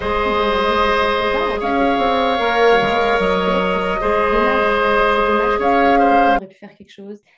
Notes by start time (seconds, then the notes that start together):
0.00 G#3 G#4 C5 D#5
1.60 C#4 C#5 F5
1.98 C4
2.38 A#3 A#4
2.82 G#3
3.19 F#3 D#5
4.00 G#3 G#4 C5
5.58 C#4 C#5 F5
5.99 C5